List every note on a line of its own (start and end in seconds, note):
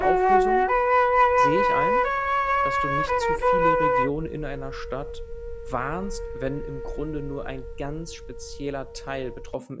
0.00 0.68 F#4
0.68 2.04 B4
2.04 3.06 C#5
3.07 3.20 B4
3.20 3.37 A#4
3.41 4.09 B4
4.09 9.54 A#4